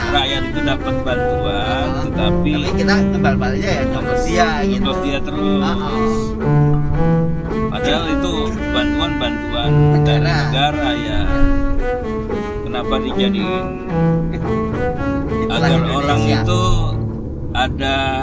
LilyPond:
\new Staff \with { instrumentName = "double bass" } { \time 4/4 \tempo 4 = 112 f'8 e'8 d'8 c'8 b4 c'4 | f4 g2 c'8 b8 | a8 g8 fis4 g4 a4 | d4 e4 a8 b8 cis'8 a8 |
d'2 d2 | d'4 cis'4 b8 a8 gis4 | a8 g8 fis4 e4 a8 b8 | cis'8 a8 e4 a,2 | }